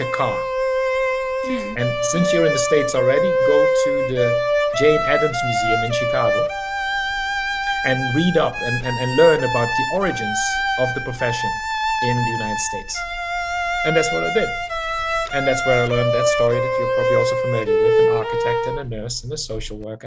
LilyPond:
\new Staff \with { instrumentName = "violin" } { \time 4/4 \tempo 4 = 102 c''2. d''4~ | d''4 c''2 d''4 | e''4 f''4 d''4 g''4~ | g''2~ g''8 gis''8 ais''4 |
a''4 g''2 a''4~ | a''2 f''2~ | f''4 e''4 f''4 d''4 | c''2 a'4 ais'4 | }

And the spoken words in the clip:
a car Mm. And since you're in the States already, go to the Jane Addams Museum in Chicago and read up and, and, and learn about the origins of the profession in the United States. And that's what I did. And that's where I learned that story that you're probably also familiar with an architect and a nurse and a social worker